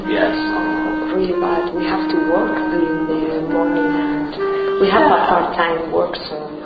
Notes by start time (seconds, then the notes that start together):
0.00 D#4
1.28 F4
1.71 D#4
3.44 D4
4.36 G4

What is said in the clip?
yes. Oh, really bad. We have to work during the morning and we have a part-time work, so